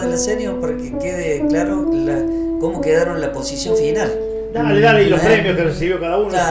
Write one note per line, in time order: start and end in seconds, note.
0.00 0.91 B3
0.92 1.38 C#4
1.39 1.83 D4
1.83 2.74 E4
2.76 3.65 C#4
3.65 4.55 A3
4.55 5.00 D3
5.03 5.47 E3
5.47 5.91 F#3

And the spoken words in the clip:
de la senior para que quede claro la, cómo quedaron la posición final. Dale, dale, y los ¿Eh? premios que recibió cada uno, Claro.